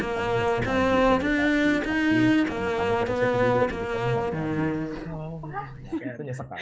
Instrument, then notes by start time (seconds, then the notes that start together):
cello
0.00 A#3
0.65 C4
1.20 D4
1.84 D#4
2.48 A#3
3.07 B3
3.70 A#3
4.32 D#3